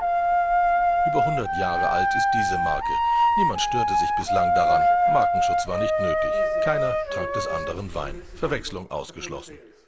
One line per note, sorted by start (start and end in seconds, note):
0.00 1.41 F5
1.42 2.80 G5
2.80 3.51 A#5
3.53 4.24 G#5
4.26 5.65 F5
5.65 7.06 D#5
7.06 7.76 C#5